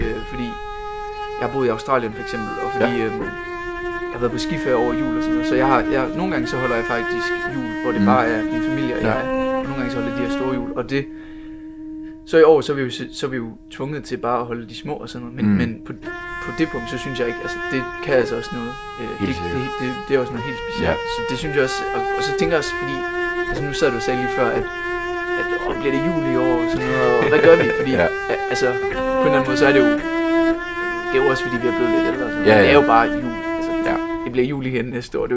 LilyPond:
\new Staff \with { instrumentName = "cello" } { \time 4/4 \tempo 4 = 56 gis'2 g'4 f'4 | dis'2 f'4 dis'4~ | dis'8 c'8 cis'4 dis'2~ | dis'2. f'4~ |
f'4 gis'2 ais'4 | g'4 f'4 g'4 f'4 | e'4 a'4 g'4 c'8 d'8 | e'8 f'4 e'8 d'4 e'4 | }